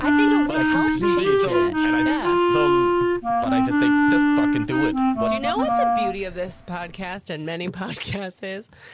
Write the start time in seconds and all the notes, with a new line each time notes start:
0.00 D4
0.50 D#4
0.99 F4
1.23 G4
1.50 F4
1.70 D#4
2.22 F4
3.21 A#3
3.45 C4
3.68 D4
4.67 D#4
4.91 C4
5.14 A3
5.41 A#3
5.55 C4
5.64 A#3